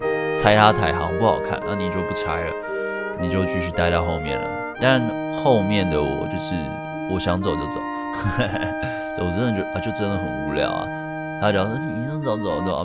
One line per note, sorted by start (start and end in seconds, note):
0.00 0.53 D#3
0.00 0.52 A#3
0.00 0.55 G4
0.00 0.52 D#5
0.52 1.06 F3
0.52 1.04 F4
0.52 1.07 G#4
0.52 1.58 C#5
1.04 1.59 G3
1.04 4.22 D#4
1.04 1.60 A#4
1.60 2.67 G#3
1.60 2.66 G#4
1.60 2.62 C5
2.62 3.17 G3
2.62 3.15 A#4
2.62 2.93 A#4
2.96 3.18 G#4
3.17 3.70 C4
3.17 3.71 G4
3.17 3.70 D#5
3.71 4.24 G#3
3.71 4.24 C5
3.71 4.74 F5
4.24 4.78 A#3
4.24 4.77 D4
4.24 12.71 A#4
4.74 6.91 D#3
4.74 7.40 D#4
4.74 7.40 G5
6.91 7.40 D#4
7.40 8.47 D4
7.40 8.46 F4
7.46 8.24 A#5
8.24 8.50 G#5
8.48 10.07 D#4
8.48 12.48 D#4
8.48 12.21 G5
10.09 11.69 D#3
11.69 12.48 D#4
12.21 12.71 A#5
12.48 12.71 D4
12.48 12.71 F4